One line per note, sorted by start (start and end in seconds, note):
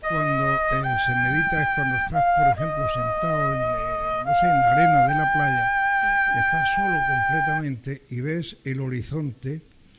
0.02 0.83 D#5
0.83 2.09 G5
2.12 2.55 F5
2.56 4.25 D#5
4.25 5.07 F5
5.07 7.61 G5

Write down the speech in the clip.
Cuando eh, se medita es cuando estás, por ejemplo, sentado en, eh, no sé, en la arena de la playa, uh -huh. estás solo completamente y ves el horizonte